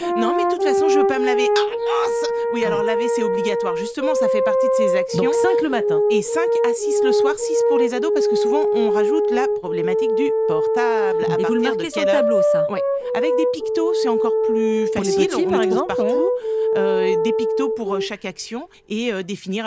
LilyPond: \new Staff \with { instrumentName = "horn" } { \time 4/4 \tempo 4 = 106 f'4 g'4 gis'4 ais'4~ | ais'2. c''4~ | c''4 ais'4 gis'4 ais'4 | gis'4 ais'4 gis'2~ |
gis'4 a'2.~ | a'4 d''4. cis''8 b'4 | a'2~ a'8 g'8 fis'4 | b'4 a'2~ a'8 g'8 | }